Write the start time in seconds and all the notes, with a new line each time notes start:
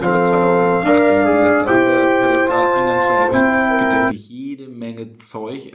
0.00 F3 C4 A4 F5
0.82 D4 A#4 D5
1.25 G#4
1.64 E4 G4 C5 G5
2.46 F4 A5
3.31 C4 E4 G5
3.70 A#4